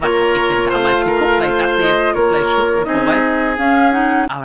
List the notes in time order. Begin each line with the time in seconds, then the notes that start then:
0.01 A#3 F4 A#4 C#5
0.69 A3 C5 F5
1.06 A#4
1.42 C5
1.80 D#5
2.14 A#3 A#4 C#5
2.84 C4 D#4 G#4 D#5
3.57 C#4 F5
3.91 D#4 F#5